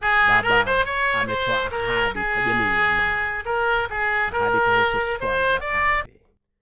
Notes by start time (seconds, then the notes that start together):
0.01 G#4
0.42 A#4
0.66 C5
0.85 C#5
1.27 C5
1.71 A#4
2.14 G#4
3.45 A#4
3.90 G#4
4.32 A#4
5.20 C5
5.60 D5